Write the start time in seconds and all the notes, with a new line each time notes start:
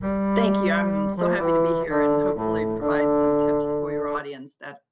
0.02 G3
1.17 F3
1.38 E3
1.89 D3
2.34 A2
2.80 D3